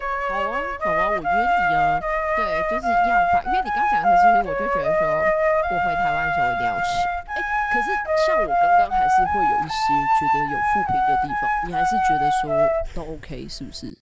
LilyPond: \new Staff \with { instrumentName = "flute" } { \time 4/4 \tempo 4 = 149 cis''2 dis''4 f''4~ | f''4 dis''2 f''4~ | f''8 fis''8 gis''4 f''4 cis''4 | dis''2 f''2~ |
f''2 gis''2 | dis''4 f''4 fis''4 gis''4 | a''2 gis''4 fis''4 | gis''4 fis''2 e''4 | }